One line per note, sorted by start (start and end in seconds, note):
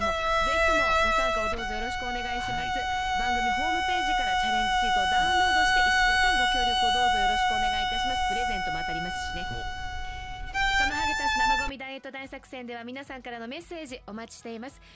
0.00 1.56 E5
1.57 10.53 F#5
10.53 10.91 G5
10.91 11.68 A5